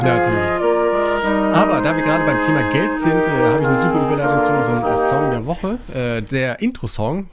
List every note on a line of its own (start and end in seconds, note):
0.00 0.61 F3
0.00 1.21 F4
0.00 0.60 G#4
0.00 0.30 F5
0.33 0.58 D#5
0.58 0.91 A#3
0.58 1.80 A#4
0.58 1.18 D5
0.91 1.21 G#3
1.21 1.76 G3
1.21 3.58 D#4
1.21 1.78 D#5
1.76 2.96 G#3
1.76 2.98 C5
1.82 3.01 G#4
2.99 4.19 D#3
2.99 3.61 G4
2.99 3.58 A#4
3.58 4.18 C4
3.58 3.92 F4
3.58 4.18 G#4
3.92 4.20 D#4
4.19 4.79 D3
4.19 5.40 A#3
4.19 4.80 F4
4.19 4.81 A#4
4.80 5.40 D#3
4.80 5.41 D#4
4.80 5.42 G4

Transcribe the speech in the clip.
Natürlich. Aber da wir gerade beim Thema Geld sind, äh, habe ich eine super Überleitung zu unserem äh, Song der Woche. Äh, der Intro-Song.